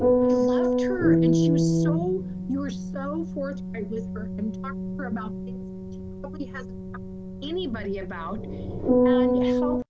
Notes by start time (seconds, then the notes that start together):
0.00 B3
1.01 E3
1.96 F#3
8.87 B3